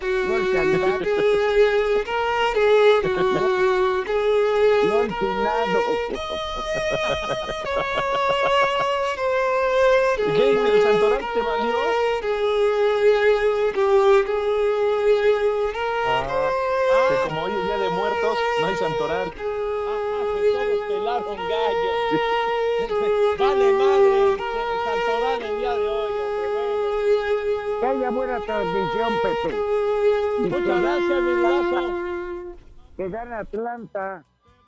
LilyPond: \new Staff \with { instrumentName = "violin" } { \time 4/4 \tempo 4 = 59 fis'4 gis'4 ais'8 gis'8 fis'4 | gis'4 ais'4 dis''4. cis''8~ | cis''4 c''4 gis'4 ais'4 | gis'4. g'8 gis'4. ais'8 |
c''4 ais'2 gis'4~ | gis'4 ais'4. gis'8 g'4 | ais'4 gis'2. | ais'4 gis'4 f'2 | }